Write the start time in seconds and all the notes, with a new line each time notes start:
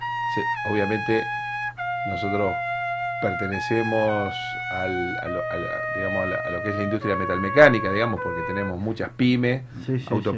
0.00 A#5
0.56 G#5
1.77 F5
3.51 G#5
4.08 F#5
5.25 D#5
7.00 C#5
8.16 B4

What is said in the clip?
Se- obviamente, nosotros pertenecemos al, a lo, a la- digamos, a, la- a lo que es la industria metalmecánica, digamos, porque tenemos muchas pymes, Sí, sí, sí.